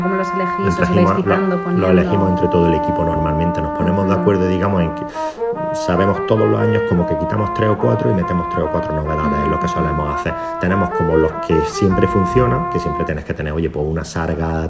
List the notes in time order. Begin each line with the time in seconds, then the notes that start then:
0.00 F4
1.25 G4
2.06 D4
5.13 D#4
5.37 A#3
5.55 D#4
5.95 F4
6.15 G4
6.36 G#4
6.58 A#4
6.97 D#4
7.36 F4
7.82 D#4
8.21 F4
8.63 D#4
9.05 F4
10.26 E4
10.70 F4
10.90 A4
11.10 A#4
11.31 E4
11.50 A4
11.72 G4
11.90 F4